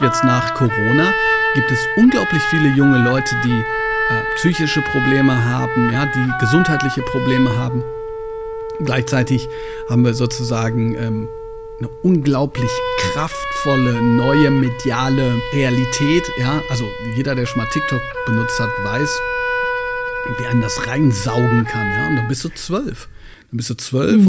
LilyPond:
\new Staff \with { instrumentName = "oboe" } { \time 4/4 \tempo 4 = 86 e'4 a'2 gis'4 | fis'8 gis'8 a'4. gis'4. | a'8 gis'8 fis'4 b'4 a'4~ | a'1~ |
a'2 b'4 cis''4 | ais'4 b'2.~ | b'4 cis''4 b'2~ | b'2~ b'8 a'8 gis'4 | }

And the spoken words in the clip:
Jetzt nach Corona gibt es unglaublich viele junge Leute, die äh, psychische Probleme haben, ja, die gesundheitliche Probleme haben. Gleichzeitig haben wir sozusagen ähm, eine unglaublich kraftvolle neue mediale Realität. Ja, also jeder, der schon mal TikTok benutzt hat, weiß, wie einen das reinsaugen kann. Ja, und dann bist du zwölf. Dann bist du zwölf mhm.